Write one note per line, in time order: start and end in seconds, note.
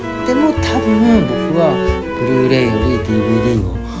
0.00 0.51 G#3
0.00 1.02 E4
0.00 0.49 B4
0.00 0.52 E5
0.49 0.76 A3
0.49 1.25 A4
0.49 1.02 C#5
0.76 1.01 G#3
1.01 2.03 F#3
1.01 1.27 D4
1.01 1.52 D5
1.28 1.53 E4
1.28 1.54 G#4
1.52 2.02 F#4
1.52 2.04 A4
1.52 2.00 C#5
2.00 3.03 E4
2.00 2.51 B4
2.00 2.55 B4
2.07 2.55 G#3
2.54 3.56 A3
2.54 2.91 A4
2.54 3.05 C#5
2.91 3.04 G#4
3.07 3.56 D#4
3.07 3.56 F#4
3.07 3.56 B4